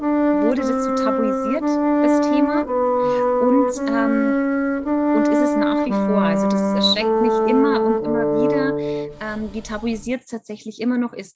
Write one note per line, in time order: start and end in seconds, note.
0.00 0.54 D4
0.56 1.59 C4
1.59 2.65 D4
2.65 3.73 B3
3.74 4.81 C#4
4.84 5.88 D4
5.88 6.95 G3
6.97 8.00 A3
8.00 9.07 D3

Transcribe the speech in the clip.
wurde das so tabuisiert, das Thema. Ja. Und ähm, und ist es nach wie vor. Also das erschreckt mich immer und immer wieder, ähm, wie tabuisiert es tatsächlich immer noch ist.